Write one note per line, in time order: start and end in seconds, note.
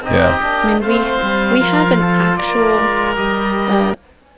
0.00 0.39 C4
0.00 0.41 D#4
0.00 0.80 G4
0.00 0.82 D#5
0.41 0.77 A#3
0.41 0.81 D4
0.77 1.17 A3
0.77 1.60 C4
0.77 1.59 C5
0.77 2.36 F5
1.22 1.59 G3
1.59 2.37 F3
1.59 3.15 F4
1.59 1.99 A#4
1.99 2.38 A4
2.36 2.77 A#3
2.36 3.94 A#4
2.36 3.15 D5
2.78 3.17 G#3
3.15 3.94 G3
3.15 3.94 G4
3.15 3.94 D#5